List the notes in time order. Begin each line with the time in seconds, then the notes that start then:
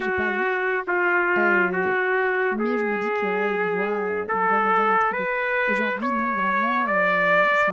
0.00 F#4
0.87 F4
1.71 F#4
2.58 G#4
4.28 A4
5.12 B4
6.01 C#5
6.86 D5